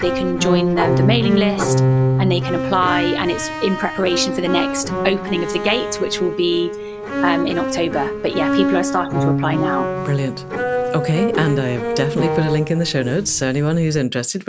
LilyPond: \new Staff \with { instrumentName = "double bass" } { \time 4/4 \tempo 4 = 148 c'4 f4 c4 g4 | c2 c'4 d'4 | dis'2 c'4 cis'4 | fis4 gis2.~ |
gis4. cis'4 c'4 gis8~ | gis8 cis'2 cis4 fis8~ | fis2 b4. ais8 | gis4 ais4 dis2 | }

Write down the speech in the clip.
they can join the, the mailing list and they can apply and it's in preparation for the next opening of the gate which will be um, in october but yeah people are starting to apply now brilliant Okay, and I've definitely put a link in the show notes. So anyone who's interested,